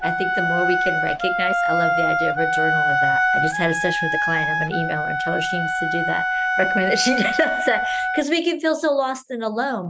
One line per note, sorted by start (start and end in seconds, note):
0.00 1.18 F#5
1.18 2.35 F5
2.35 3.51 F#5
3.51 4.69 G#5
4.70 8.23 F#5